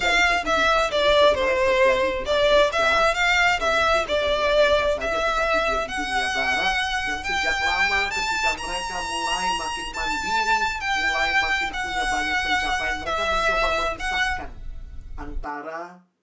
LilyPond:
\new Staff \with { instrumentName = "violin" } { \time 4/4 \tempo 4 = 133 f''4 e''4 d''4 c''4~ | c''4 d''4 e''4 f''4 | e''4 d''2 e''4~ | e''4 fis''2. |
g''2 a''4 ais''4~ | ais''2 a''2 | g''2 fis''2~ | fis''4 e''2 fis''4 | }